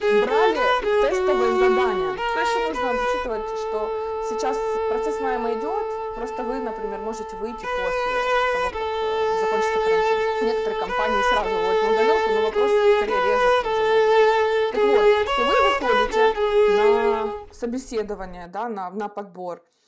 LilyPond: \new Staff \with { instrumentName = "violin" } { \time 4/4 \tempo 4 = 110 gis'8 a'8 b'8 gis'8 fis'2 | ais'4 b'4 a'2~ | a'1~ | a'2 b'2 |
a'1 | b'4 a'2 gis'4 | b'4 a'2 gis'4 | cis''4 b'8 a'8 gis'2 | }